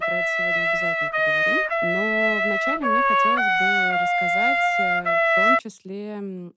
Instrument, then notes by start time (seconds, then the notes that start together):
trumpet
0.01 E5
1.12 D#5
1.69 E5
2.81 C#5
3.36 F#5
3.92 F5
5.04 E5